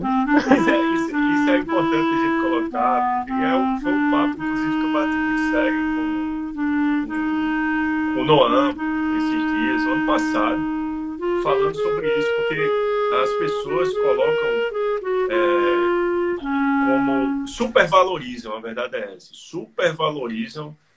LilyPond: \new Staff \with { instrumentName = "clarinet" } { \time 4/4 \tempo 4 = 110 c'8 d'16 c'16 e'4 d'4 e'4~ | e'4 b4 c'4 d'4 | dis'1 | d'4 dis'2~ dis'8 d'8 |
dis'1~ | dis'8 f'8 g'8 gis'8 ais'4 gis'4~ | gis'4 fis'8 gis'8 ais'4 gis'8 fis'8 | f'2 cis'2 | }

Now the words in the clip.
Né? Isso é, isso, isso é importante a gente colocar, porque é, foi um papo, inclusive, que eu bati muito sério com, com, com o Noam esses dias, ano passado, falando sobre isso, porque as pessoas colocam é, como supervalorizam, a verdade é essa, supervalorizam